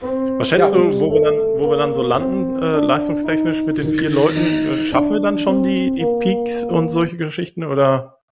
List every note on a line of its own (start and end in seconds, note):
0.01 0.55 C4
0.55 1.09 G3
1.09 1.63 A3
1.63 2.17 A#3
2.18 2.72 C4
2.73 3.24 D4
3.24 3.78 D#4
3.83 4.35 D#3
4.35 4.90 D#4
4.91 5.46 D4
5.46 5.99 C4
5.99 7.08 A#3